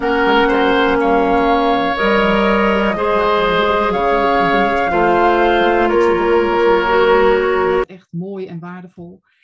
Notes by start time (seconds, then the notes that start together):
0.00 A#3 C#4 A#4 F#5
0.48 C5
1.00 C#5 F5
1.96 G3 A#4 D#5
2.95 G#3 G#4 C5
3.92 C#3 C#5 F5
4.89 A3 F4 C5
5.89 A#3 A#4 C#5
6.87 F#4